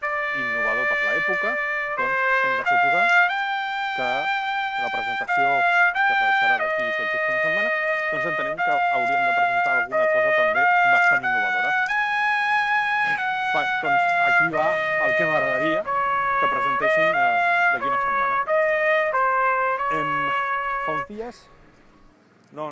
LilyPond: \new Staff \with { instrumentName = "trumpet" } { \time 4/4 \tempo 4 = 91 d''2. c''4 | f''4 g''2. | f''4 g''4 dis''2~ | dis''4 f''2 dis''4 |
f''4 fis''4 gis''2 | fis''4 f''4 dis''2 | cis''4. dis''8 f''4 cis''4 | dis''4 c''4 cis''2 | }